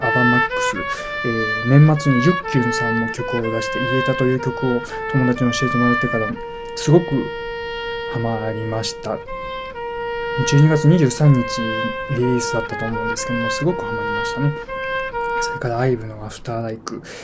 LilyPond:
\new Staff \with { instrumentName = "oboe" } { \time 4/4 \tempo 4 = 123 a'4 b'8 cis''8 d''2 | cis''4 a'4. b'8 c''4~ | c''4 ais'4 a'4 d''4~ | d''4 ais'2.~ |
ais'2. c''4 | ais'2. c''4~ | c''4 ais'4 gis'8 ais'8 c''4 | ais'2 c''4 ais'4 | }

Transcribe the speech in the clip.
アバンマックス。えー、年末にユッキュンさんも曲を出して、イエタという曲を友達に教えてもらってから、すごくハマりました。12月23日 リリースだったと思うんですけども、すごくハマりましたね。それからアイブのアフターライク。